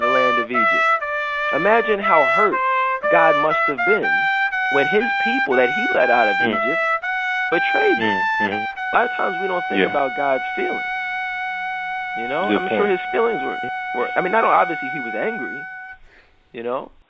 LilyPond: \new Staff \with { instrumentName = "trumpet" } { \time 4/4 \tempo 4 = 120 d''4 e''4 d''2 | e''4 c''4 d''4 e''8 f''8 | g''4 fis''4 g''4 fis''4 | g''4 e''4 fis''4 g''4 |
a''4 g''8 fis''2~ fis''8~ | fis''1~ | fis''1~ | fis''1 | }